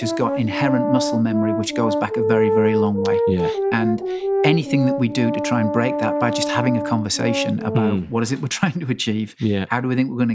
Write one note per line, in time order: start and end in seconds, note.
0.00 0.20 E4
0.20 0.41 C#4
0.42 1.25 D4
1.25 1.67 E4
1.67 2.07 D4
2.07 2.91 A4
2.94 3.36 A#4
3.36 3.53 A4
3.53 3.74 G4
3.77 3.98 F4
4.00 4.19 F#4
4.19 4.61 G4
4.63 5.05 C#4
5.05 7.13 D4
7.13 7.55 C#4
7.56 7.98 A3